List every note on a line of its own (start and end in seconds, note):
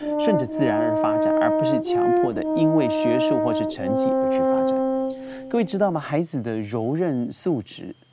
0.00 0.46 D4
0.46 1.84 D#4
1.84 2.31 F4
2.34 3.76 D#4
3.76 5.18 C4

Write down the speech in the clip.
顺着自然而发展，而不是强迫的因为学术或是成绩而去发展。各位知道吗？孩子的柔韧素质，